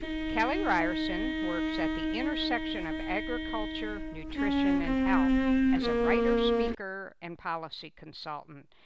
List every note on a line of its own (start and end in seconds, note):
0.02 4.35 D#4
4.35 4.83 C#4
4.85 5.82 C4
5.82 6.75 A#3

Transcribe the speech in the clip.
Kelly Ryerson works at the intersection of agriculture, nutrition, and health as a writer, speaker, and policy consultant.